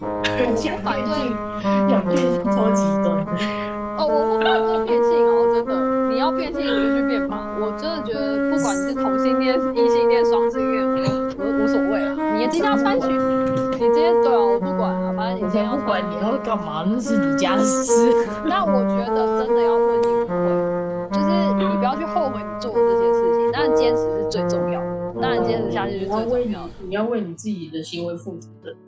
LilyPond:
\new Staff \with { instrumentName = "bassoon" } { \time 4/4 \tempo 4 = 74 gis,4 gis4 g8 f8 g4 | gis4 a4 ais4 c'4 | cis'4 gis4 cis'4 c'4 | ais4 c'4 cis'4 dis'8 cis'8 |
c'4 ais4 fis4 gis4~ | gis4 cis'8 c'8 ais8 gis8 g8 a8 | ais4 f4 g4 gis4 | ais4 dis4 f4 ais,4 | }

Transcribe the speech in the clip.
变性我不反对变性，想变性超极端的。哦，我不反对变性哦，真的，你要变性你就去变吧。我真的觉得，不管你是同性恋、异性恋、双性恋，我都无无所谓啊。你今天要穿裙，你今天对啊，我不管啊，反正你今天要穿。不管你要干嘛，那是你家的事。但我觉得真的要问心无愧，就是你不要去后悔你做的这些事情，当然坚持是最重要的，当然坚持下去是最重要的。你要为你自己的行为负责任。